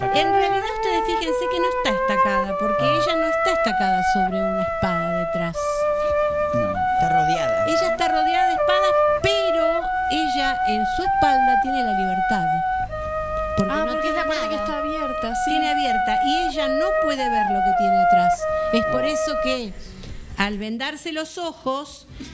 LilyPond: \new Staff \with { instrumentName = "flute" } { \time 4/4 \tempo 4 = 98 g'4 a'4 b'4 c''4 | d''4 e''4 fis''4 e''4~ | e''4 d''2 fis''4 | e''4 fis''4 d''4 e''4 |
fis''2 g''4 fis''4~ | fis''4 dis''2.~ | dis''4 fis''2 dis''4 | gis''8 fis''8 f''4 dis''2 | }